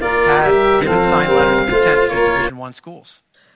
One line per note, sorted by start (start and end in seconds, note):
0.00 0.42 A#3
0.00 0.39 F4
0.00 0.84 A#4
0.00 0.42 D5
0.39 0.86 G3
0.39 0.81 G4
0.39 0.84 E5
0.84 1.27 F3
0.84 1.67 C4
0.84 1.26 A4
0.84 2.08 F5
1.26 1.68 G3
1.26 1.67 A#4
1.69 2.09 A3
1.69 2.49 F4
1.69 2.11 C5
2.08 2.49 A#3
2.08 2.49 A#4
2.08 2.49 C#5